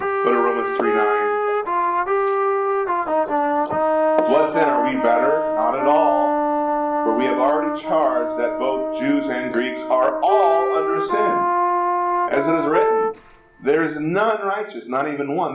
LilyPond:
\new Staff \with { instrumentName = "trombone" } { \time 4/4 \tempo 4 = 146 g'2 gis'2 | f'4 g'2 f'8 dis'8 | d'4 dis'2 d'4 | dis'2 d'2~ |
d'2. dis'4~ | dis'1~ | dis'4 g'2 f'4~ | f'2 e'4 a'4 | }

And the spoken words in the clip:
Go to Romans 3 9. What then? Are we better? Not at all. For we have already charged that both Jews and Greeks are all under sin. As it is written, there is none righteous, not even one.